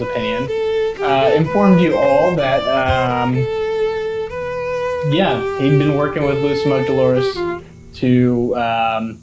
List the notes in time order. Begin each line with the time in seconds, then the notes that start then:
0.00 B4
0.47 A4
0.97 G4
1.20 A4
1.44 B4
1.89 C5
2.38 D5
2.86 C5
3.08 A#4
3.34 A4
4.29 B4
5.23 G4
6.20 A4
7.14 G4
7.35 F4